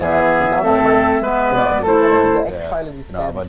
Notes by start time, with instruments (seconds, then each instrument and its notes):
0.00 bassoon E3, clarinet B3, oboe G#4, flute E5
0.61 bassoon A3, clarinet C4, oboe A4
1.20 bassoon G#3, clarinet B3, oboe B4
1.54 flute D5
1.82 bassoon A3, clarinet E4, oboe A4, flute C5